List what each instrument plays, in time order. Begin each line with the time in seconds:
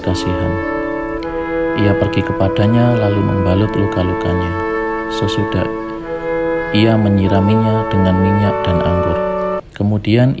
0.00 bassoon C#3, clarinet E4, oboe A4, flute C#5
0.58 bassoon D3
1.20 bassoon E3, oboe G#4, flute B4
2.40 bassoon G#3, oboe B4
3.56 bassoon A3, oboe A4, flute C#5
5.99 bassoon E3, oboe G#4, flute B4
7.20 bassoon A3, oboe A4, flute C#5
8.41 bassoon G#3, clarinet F#4, flute D5
9.02 bassoon F#3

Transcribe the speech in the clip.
kasihan. Ia pergi kepadanya lalu membalut luka-lukanya. Sesudah ia menyiraminya dengan minyak dan anggur. Kemudian